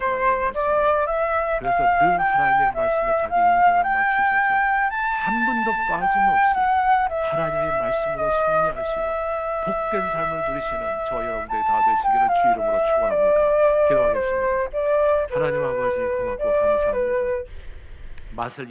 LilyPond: \new Staff \with { instrumentName = "flute" } { \time 4/4 \tempo 4 = 110 c''4 d''4 e''4 f''4 | g''4 e''4 f''4 g''4~ | g''4 a''2 g''4 | fis''4 e''2 dis''4 |
e''1~ | e''4 a''4 g''8 f''8 e''4 | d''2 c''4 d''4 | b'2 d''4 b'4 | }